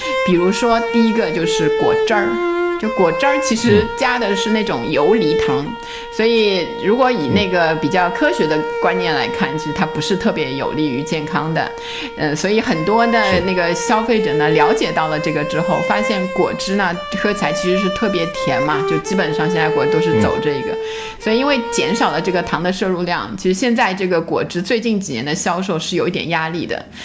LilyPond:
\new Staff \with { instrumentName = "violin" } { \time 4/4 \tempo 4 = 85 c''8 ais'4. a'4 f'4 | c''4 ais'2 a'4 | ais'1~ | ais'1~ |
ais'2 c''4 ais'4 | a'4 c''2. | d''2 c''8 g'8 a'4~ | a'2 ais'2 | }